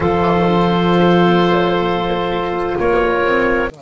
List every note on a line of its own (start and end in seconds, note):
0.00 2.75 F3
0.00 3.67 F4
0.00 2.77 A4
0.00 2.77 C5
2.79 3.23 A#3
2.79 3.70 A#4
2.79 3.70 C#5
3.23 3.70 C4